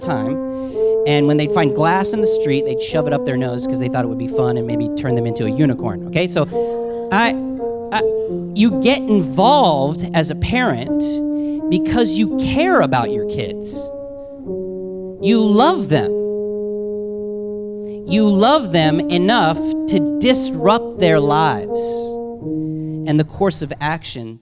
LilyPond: \new Staff \with { instrumentName = "tuba" } { \time 4/4 \tempo 4 = 83 c'4 a4 gis4 a4 | b4 c'4 a8 d'8 ais8 c'8 | f4 ais4 c'8 ais8 a8 f8 | c'4 f2 d'4 |
dis'4 c'4 gis4 cis'4 | fis4 g4 gis2~ | gis4 cis'4 d'4 dis'8 d'8 | c'8 ais8 gis4 ais4 dis4 | }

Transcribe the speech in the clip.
time. And when they'd find glass in the street, they'd shove it up their nose because they thought it would be fun and maybe turn them into a unicorn. Okay, so I, I, you get involved as a parent because you care about your kids. You love them you love them enough to disrupt their lives and the course of action